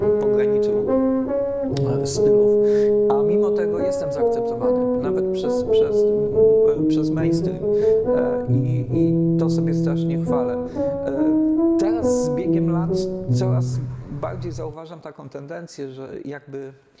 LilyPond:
\new Staff \with { instrumentName = "tuba" } { \time 4/4 \tempo 4 = 140 gis2 c'4 cis'4 | cis4 gis2.~ | gis8. cis'4 ais4 b4 fis16~ | fis8. b8 a8 gis4 a4 dis16~ |
dis8. e8 fis8 gis8 a8 b4 b,16~ | b,8. e2.~ e16 | b4 cis'4 dis'4 e'4 | b4 e4 fis4 b,4 | }